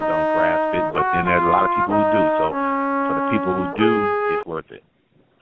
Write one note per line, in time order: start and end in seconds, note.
0.00 0.94 D#4
0.96 1.25 F#4
1.25 1.89 F4
1.90 2.51 D#4
2.51 3.77 C#4
3.79 4.42 G#4